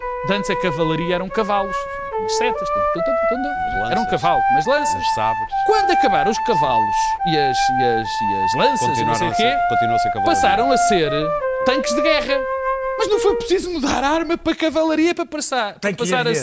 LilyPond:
\new Staff \with { instrumentName = "flute" } { \time 4/4 \tempo 4 = 142 b'2. cis''4~ | cis''4 a'4 d''4 e''4 | fis''2 g''4 a''4~ | a''4 g''2 a''4~ |
a''4 g''2 a''4~ | a''2 f''2 | g''4 f''4 dis''8 d''8 c''4 | d''4 c''2 ais'4 | }